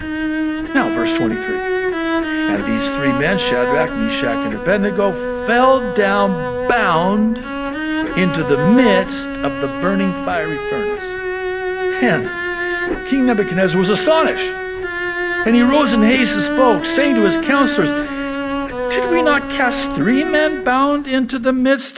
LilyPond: \new Staff \with { instrumentName = "cello" } { \time 4/4 \tempo 4 = 93 dis'4 e'4 fis'4 e'8 dis'8 | cis'4 b4 cis'4 b4~ | b2.~ b8 cis'8 | dis'8 cis'8 b4 cis'2 |
gis'4 fis'2 f'4 | fis'2. f'4 | cis'4 d'4 e'4 d'4 | cis'4 b4 cis'4 fis'4 | }